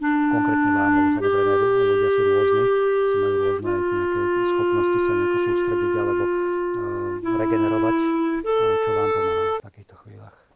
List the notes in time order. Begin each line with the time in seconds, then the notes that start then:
0.00 D4
1.20 G4
3.62 F4
7.22 E4
8.43 A4